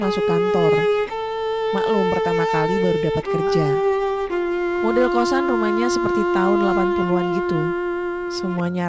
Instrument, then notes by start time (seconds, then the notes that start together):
violin
0.00 G#4
1.09 A4
3.24 G4
4.30 F4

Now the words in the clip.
masuk kantor. Maklum pertama kali baru dapat kerja. Model kosan rumahnya seperti tahun 80-an gitu. Semuanya